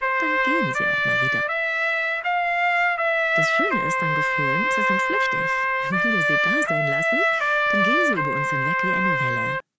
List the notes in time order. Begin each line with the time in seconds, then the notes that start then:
0.01 C5
0.74 D5
1.48 E5
2.24 F5
2.97 E5
3.70 C5
5.91 D5
6.67 E5
7.40 D5
8.16 C5